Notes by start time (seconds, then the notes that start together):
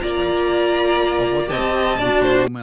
0.00 A#3 F4 D5 A#5
1.46 C4 G4 D#5 A5
1.98 D4 F#4 D5
2.22 C5